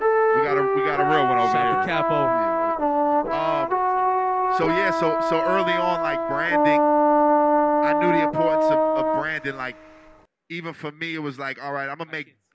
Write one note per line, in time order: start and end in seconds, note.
0.00 0.46 A4
0.47 0.93 G4
0.96 1.88 F#4
1.89 2.78 E4
2.78 3.24 D4
3.26 3.70 E4
3.70 4.62 F#4
4.64 6.49 E4
6.49 8.33 D4
8.33 9.26 D#4